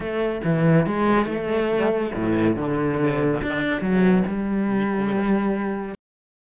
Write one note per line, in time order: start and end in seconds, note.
0.00 0.41 A3
0.44 0.86 E3
0.86 1.25 G#3
1.25 2.10 A3
2.14 2.56 A2
2.56 3.41 D3
3.43 3.81 D4
3.81 4.23 F#3
4.27 5.95 G3